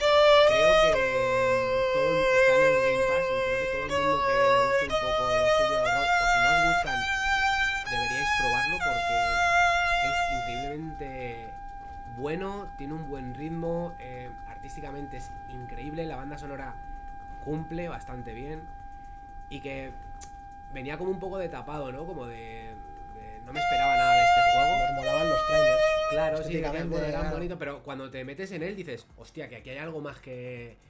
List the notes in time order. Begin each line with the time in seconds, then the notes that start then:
0.00 D5
0.48 D#5
0.93 C5
3.89 C#5
4.89 D#5
5.85 F5
6.86 G5
7.86 G#5
8.80 F5
10.76 G5
23.55 F5
25.02 D#5